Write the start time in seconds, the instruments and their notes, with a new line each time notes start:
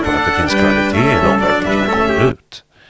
0.00 double bass D4, cello D4, trumpet A4, violin F#5
0.46 double bass G3, trumpet B4, violin G5
0.92 double bass A3, cello C#4, trumpet A4, violin E5
1.19 double bass G3
1.39 double bass F#3, cello D4, violin D5
1.63 double bass G3, trumpet B4, violin E5
1.86 double bass A3, cello C#4, trumpet A4
2.08 trumpet G4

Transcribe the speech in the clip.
på att det finns kvalitet i de böcker som kommer ut.